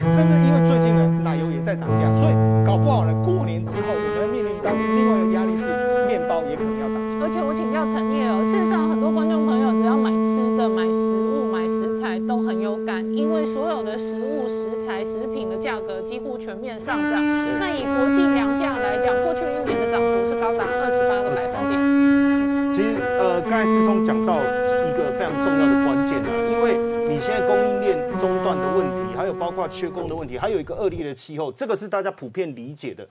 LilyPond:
\new Staff \with { instrumentName = "double bass" } { \time 4/4 \tempo 4 = 64 e2 a,2 | gis4 a4 b4 a4~ | a1~ | a1~ |
a2 d'4 cis'4 | b4 ais4 b4 cis'4~ | cis'8 b8 a4 b4 cis'4 | ais4 b4 fis2 | }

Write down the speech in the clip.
甚至因为最近呢，奶油也在涨价，所以搞不好呢，过年之后我们要面临到另外一个压力是面包也可能要涨价。而且我请教陈业哦，事实上很多观众朋友只要买吃的、买食物、买食材都很有感，因为所有的食物、食材、食品的价格几乎全面上涨。那以国际粮价来讲，过去一年的涨幅是高达二十八个百分点。其实，呃，刚才思聪讲到一个非常重要的关键啊，因为你现在供应链中断的问题，还有包括缺工的问题，还有一个恶劣的气候，这个是大家普遍理解的。